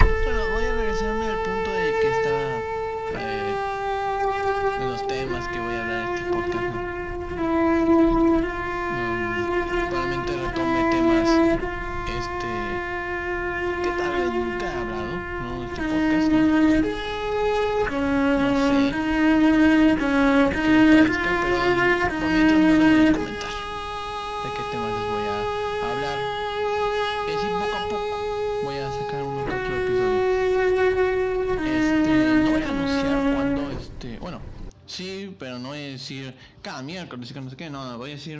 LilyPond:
\new Staff \with { instrumentName = "cello" } { \time 4/4 \tempo 4 = 57 a'2. g'4~ | g'4 f'2 e'4 | f'2 e'4 f'4~ | f'2. dis'4 |
gis'4 cis'4 dis'4 cis'8 dis'8 | f'4 dis'4 gis'2~ | gis'1 | fis'2 dis'4 cis'4 | }